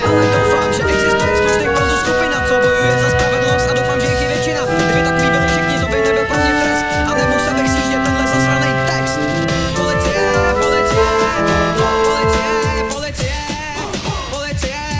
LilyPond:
<<
  \new Staff \with { instrumentName = "trumpet" } { \time 4/4 \tempo 4 = 148 gis'2 ais'4 b'4 | cis''4 dis''2.~ | dis''2.~ dis''8 e''8~ | e''2.~ e''8 fis''8~ |
fis''4. d''4 e''4.~ | e''1 | d''2 e''4 c''4 | d''4 c''2. | }
  \new Staff \with { instrumentName = "oboe" } { \time 4/4 dis'2 ais'4. gis'8 | fis'1~ | fis'2.~ fis'8 g'8~ | g'2~ g'8 a'4.~ |
a'4. g'2~ g'8~ | g'1 | a'4 g'8 f'8 e'2~ | e'1 | }
  \new Staff \with { instrumentName = "trombone" } { \time 4/4 b2 dis'2 | cis'4 b2.~ | b1~ | b2~ b8 cis'4 d'8~ |
d'2~ d'8 c'4.~ | c'1~ | c'4 b2 a4 | gis4 a2. | }
  \new Staff \with { instrumentName = "tuba" } { \time 4/4 gis,4 gis4 g4 gis4 | ais4 b2 b,4~ | b,2.~ b,8 e8~ | e2~ e8 a4 d'8~ |
d'4. b4 c'4.~ | c'8 c2 d8 e4 | f4 g4 gis4 a4 | e4 a2. | }
>>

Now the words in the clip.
Ale doufám, že existuje slušných poldů skupina, co bojuje za spravedlnost a doufám, že jich je většina. Kdyby takový byli všichni, to by nebyl pro mě trest. A nemusel bych sjíždět tenhle zasraný text. Policie, policie, policie, policie, policie,